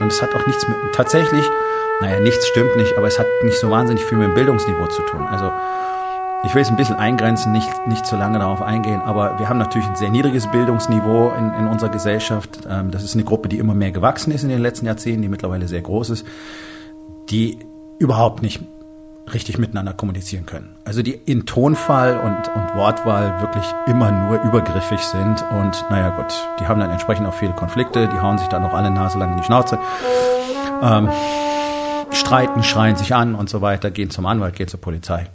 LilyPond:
\new Staff \with { instrumentName = "trombone" } { \time 4/4 \tempo 4 = 58 gis'4 a'4 b'4. a'8 | gis'4 fis'2.~ | fis'2 e'2 | dis'1~ |
dis'1~ | dis'4 e'2.~ | e'2. fis'4~ | fis'4 b8 cis'8 d'4 cis'4 | }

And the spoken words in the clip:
Und es hat auch nichts mit, tatsächlich, naja, nichts stimmt nicht, aber es hat nicht so wahnsinnig viel mit dem Bildungsniveau zu tun. Also ich will es ein bisschen eingrenzen, nicht, nicht zu lange darauf eingehen, aber wir haben natürlich ein sehr niedriges Bildungsniveau in, in unserer Gesellschaft. Ähm, das ist eine Gruppe, die immer mehr gewachsen ist in den letzten Jahrzehnten, die mittlerweile sehr groß ist, die überhaupt nicht richtig miteinander kommunizieren können. Also die in Tonfall und, und Wortwahl wirklich immer nur übergriffig sind und naja gut, die haben dann entsprechend auch viele Konflikte, die hauen sich dann auch alle Nase lang in die Schnauze, ähm, streiten, schreien sich an und so weiter, gehen zum Anwalt, gehen zur Polizei.